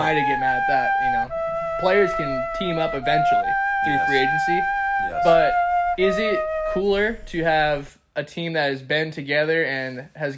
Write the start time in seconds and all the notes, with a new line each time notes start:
0.00 G#5
0.39 G5
1.29 E5
3.00 F5
3.42 G5
5.11 F5
5.98 D#5